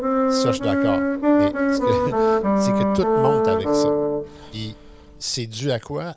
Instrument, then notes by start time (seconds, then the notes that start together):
bassoon
0.00 C4
0.58 C#4
1.21 D4
1.52 C#4
1.79 B3
2.11 A3
2.42 G3
3.00 A3
3.62 D3